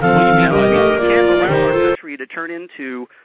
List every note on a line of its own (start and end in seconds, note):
0.00 0.49 F3
0.00 0.50 C4
0.00 0.48 A4
0.00 0.49 F5
0.48 0.71 G3
0.48 0.99 G4
0.48 1.47 A#4
0.48 0.98 D#5
0.71 0.96 A3
0.97 1.46 A#3
0.97 1.49 F4
0.97 1.48 D5
1.48 1.95 D#3
1.48 1.72 D#4
1.48 1.71 G4
1.48 1.95 C5
1.71 1.95 F4
1.71 1.95 A4